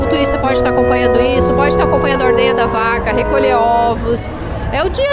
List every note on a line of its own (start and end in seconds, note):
0.00 0.41 A#3
0.00 0.44 C#4
0.00 0.45 C#5
0.00 0.43 E5
0.41 1.28 B3
0.41 2.18 B3
0.41 1.32 F#4
0.41 1.31 D#5
1.32 2.18 F3
1.32 2.18 G#4
1.32 3.06 C#5
2.18 3.05 G3
2.18 3.05 A#3
2.18 3.05 A#4
3.06 3.93 G#3
3.06 3.93 D#4
3.06 3.96 G#4
3.06 3.93 B4